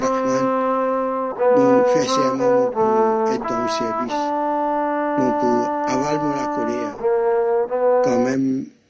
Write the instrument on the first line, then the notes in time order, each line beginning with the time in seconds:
trombone
0.00 C4
1.38 B3
2.05 C4
2.37 B3
2.72 A3
3.43 E4
4.08 D4
6.99 A#3
7.68 B3